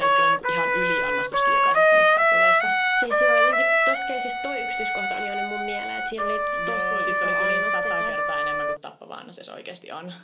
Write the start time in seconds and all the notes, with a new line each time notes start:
0.00 C#5
0.44 B4
1.32 C#5
1.74 D#5
2.18 E5
2.61 F#5
3.10 D5
3.52 E5
3.94 F#5
6.17 D5